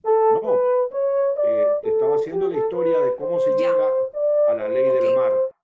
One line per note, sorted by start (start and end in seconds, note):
0.04 0.44 A4
0.44 0.90 B4
0.91 1.36 C#5
1.36 1.82 D5
1.83 2.29 A4
2.31 2.52 G4
2.52 2.73 A4
2.73 3.18 B4
3.19 4.11 C5
4.13 4.59 D5
4.59 5.51 C5